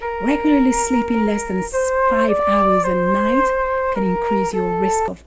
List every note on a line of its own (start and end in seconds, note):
0.00 1.70 A#4
1.72 2.27 C5
2.27 2.84 D5
2.84 3.95 C5
3.95 4.52 A#4
4.52 5.08 A4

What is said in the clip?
regularly sleeping less than five hours a night can increase your risk of